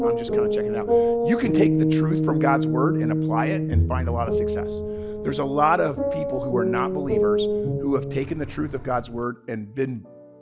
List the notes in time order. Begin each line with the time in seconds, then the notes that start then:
0.00 A#3
0.29 G#3
0.87 A#3
1.45 D#3
3.71 E2
4.26 G#3
5.96 C#4
6.51 F#3
7.08 G#3
7.64 C#3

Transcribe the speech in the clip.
I'm just kind of checking it out. You can take the truth from God's word and apply it and find a lot of success. There's a lot of people who are not believers who have taken the truth of God's word and been